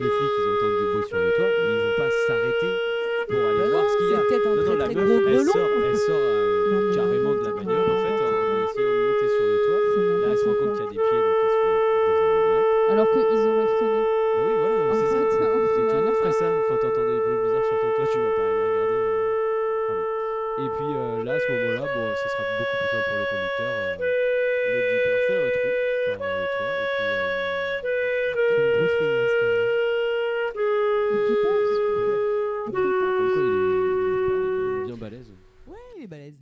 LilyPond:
\new Staff \with { instrumentName = "clarinet" } { \time 4/4 \tempo 4 = 55 gis'4 ais'2 gis'4~ | gis'8 g'8 gis'2 a'4 | gis'2 a'2~ | a'1~ |
a'2.~ a'8 b'8 | cis''2 b'2 | cis''4. b'8 ais'2 | gis'2 fis'2 | }